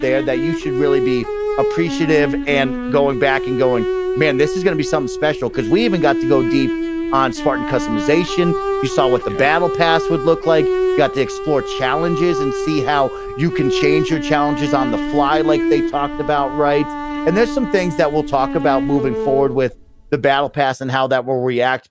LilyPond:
\new Staff \with { instrumentName = "viola" } { \time 4/4 \tempo 4 = 98 dis'8 e'8 fis'4 gis'4 cis'4 | b4 fis'2.~ | fis'4 e'2. | d'4. g'4 fis'8 g'4~ |
g'4 fis'4 g'2~ | g'2 fis'4 d'4~ | d'4 e'4 d'2~ | d'2 cis'4 a4 | }